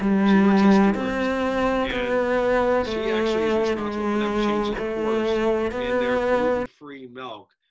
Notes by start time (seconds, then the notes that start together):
0.00 G3
0.94 C4
1.90 B3
2.85 A3
3.77 G#3
4.78 A3
5.71 B3